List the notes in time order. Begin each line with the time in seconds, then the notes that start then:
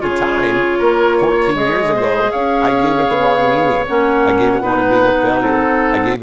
0.00 C#3 F4 G#4 C#5
0.78 A#3 A#4
1.17 C#5
1.53 G#3 G#4 D#5
1.95 C5
2.31 C#4 C#5 F5
3.08 B3
3.87 A#3 C#4 F#5
4.60 B3 D#4 B4
5.41 C4 A4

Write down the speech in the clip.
the time, 14 years ago, I gave it the wrong meaning. I gave it one of being a failure. I gave